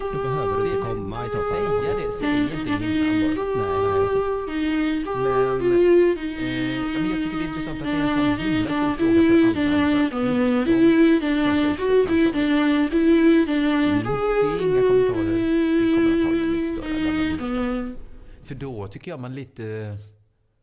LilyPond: \new Staff \with { instrumentName = "viola" } { \time 4/4 \tempo 4 = 107 g'2 gis'2 | d'8 dis'16 d'16 dis'4 g'2 | dis'4 g'4 f'4 dis'4~ | dis'2 d'4 dis'8 d'8 |
e'4 d'4 b4 e'4 | d'4 fis'8 e'8 d'4 e'4 | d'4 gis'4 fis'4 e'4~ | e'2 dis'4 b4 | }